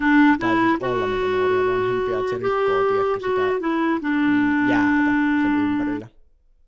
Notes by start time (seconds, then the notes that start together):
0.00 D4
0.38 E4
0.80 F#4
2.40 G4
3.20 F#4
3.60 E4
4.00 D4